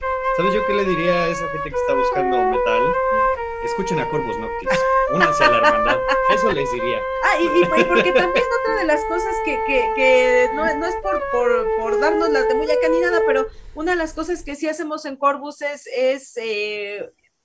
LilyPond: \new Staff \with { instrumentName = "flute" } { \time 4/4 \tempo 4 = 142 c''2 cis''2 | b'4 fis'4 b'4 c''4 | ais'2. c''4 | d''2 c''4. b'8 |
c''1~ | c''4 a'2.~ | a'2 d''8 cis''8 b'8 a'8 | gis'4 a'4 b'4 a'4 | }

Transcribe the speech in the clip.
¿Sabes yo qué le diría a esa gente que está buscando metal? Mm. Escuchen a Corvus Noctis, únanse a la hermandad, eso les diría. Ah, y, y, porque también otra de las cosas que, que, que no, no, es por, por, por, darnos las de muy acá ni nada, pero una de las cosas que sí hacemos en Corvus es, es eh,